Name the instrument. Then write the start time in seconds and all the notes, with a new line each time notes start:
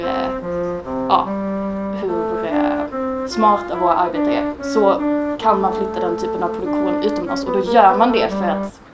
bassoon
0.02 C4
0.41 F3
0.83 C3
1.25 G3
2.06 A3
2.48 D4
2.90 C4
3.30 F4
3.72 E4
4.13 D4
4.58 C#4
4.97 D4
5.40 A3
6.63 D4
7.25 C#4
7.44 B3
7.65 A#3
7.85 B3
8.07 A3
8.28 G3